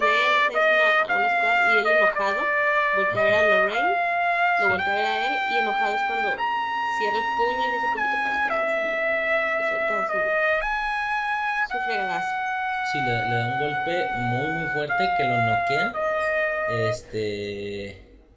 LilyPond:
\new Staff \with { instrumentName = "trumpet" } { \time 4/4 \tempo 4 = 113 d''4 dis''4 f''4. dis''8 | d''2 dis''4 f''4~ | f''4 g''2. | ais''2. gis''4 |
e''2. dis''4 | gis''2 fis''2~ | fis''1 | f''2 dis''2 | }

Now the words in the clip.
de él, está diciendo algunas cosas y él enojado voltea a ver a Lorraine, lo Sí. voltea a ver a él y enojado es cuando cierra el puño y se hace un poquito para atrás y le suelta su, su fregadazo. Sí, le, le da un golpe muy muy fuerte que lo noquea. Este.